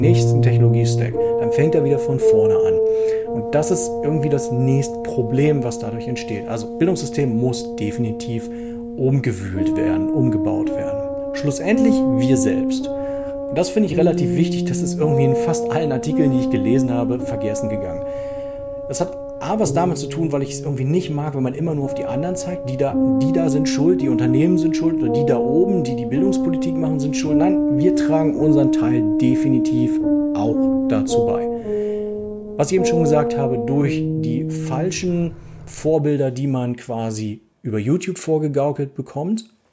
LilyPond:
\new Staff \with { instrumentName = "tuba" } { \time 4/4 \tempo 4 = 55 ais,4 ais4 a4 ais4~ | ais1~ | ais8. dis'4 cis'4 c'4 cis'16~ | cis'8. f4 ais4 c'4 cis'16~ |
cis'2 cis2 | cis'4 c'4 dis'4 ais4 | c'4 d'4 dis'4. d'8 | c'8 ais8 gis4 ais4 dis4 | }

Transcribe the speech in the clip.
nächsten Technologiestack, dann fängt er wieder von vorne an. Und das ist irgendwie das nächste Problem, was dadurch entsteht. Also Bildungssystem muss definitiv umgewühlt werden, umgebaut werden. Schlussendlich wir selbst. Und das finde ich relativ wichtig. Das ist irgendwie in fast allen Artikeln, die ich gelesen habe, vergessen gegangen. Das hat A, was damit zu tun, weil ich es irgendwie nicht mag, wenn man immer nur auf die anderen zeigt. Die da, die da sind schuld, die Unternehmen sind schuld oder die da oben, die die Bildungspolitik machen, sind schuld. Nein, wir tragen unseren Teil definitiv auch dazu bei. Was ich eben schon gesagt habe, durch die falschen Vorbilder, die man quasi über YouTube vorgegaukelt bekommt,